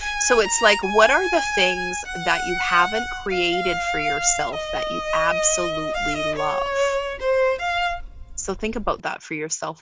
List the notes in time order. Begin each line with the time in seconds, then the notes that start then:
0.00 G#5
0.43 A#5
0.82 G#5
2.04 F#5
3.30 F5
4.52 D#5
5.94 F5
6.14 D#5
6.36 C#5
7.20 C5
7.58 F5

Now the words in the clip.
So it's like, what are the things that you haven't created for yourself that you absolutely love? So think about that for yourself.